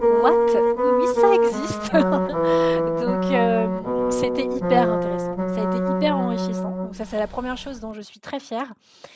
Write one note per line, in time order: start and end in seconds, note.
0.00 0.75 A#3
0.75 1.14 B3
1.14 1.51 A#3
1.51 1.89 G#3
1.91 2.29 F#3
2.31 3.05 E3
3.05 3.81 F#3
3.82 4.59 B2
4.60 5.36 F3
5.36 6.90 F#3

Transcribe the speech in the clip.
What? Oui, oui, ça existe. Donc, c'était hyper intéressant. Ça a été hyper enrichissant. Donc, ça, c'est la première chose dont je suis très fière.